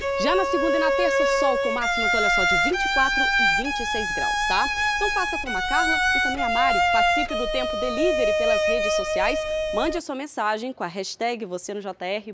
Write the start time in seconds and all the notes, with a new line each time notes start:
0.00 C#5
1.81 F5
2.72 G5
3.64 G#5
5.46 F#5
6.37 F5
7.29 D#5